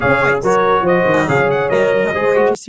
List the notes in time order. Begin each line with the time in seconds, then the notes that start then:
0.00 C#3 G#4 C#5 F5
0.42 F#3 F#4 A#4 C#5
0.81 F3 C5 D#5
1.05 D#3
1.27 C#3 G#4 C#5 F5
1.50 F#5
1.69 F#3 A#4 D#5
2.13 G#3 G#4 C5
2.35 F#4